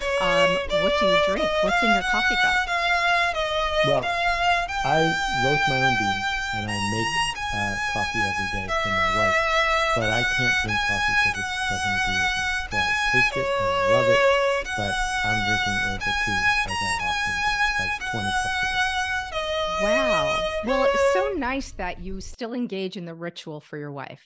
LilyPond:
\new Staff \with { instrumentName = "violin" } { \time 4/4 \tempo 4 = 90 cis''4 d''4 dis''8 f''8 fis''4 | f''4 dis''4 f''4 g''4~ | g''2 ais''4 gis''4~ | gis''4 e''2 fis''4 |
gis''4 fis''2 gis''4 | cis''2 fis''2 | gis''4 ais''8 gis''4. fis''4~ | fis''4 dis''2 cis''4 | }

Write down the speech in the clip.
Um, what do you drink? What's in your coffee cup? Well, I roast my own beans and I make mm. uh, coffee every day for my wife, but I can't drink coffee because it doesn't agree with me. So I taste it and I love it, but I'm drinking herbal tea as I often do, like 20 cups a day. Wow. Well, it's so nice that you still engage in the ritual for your wife.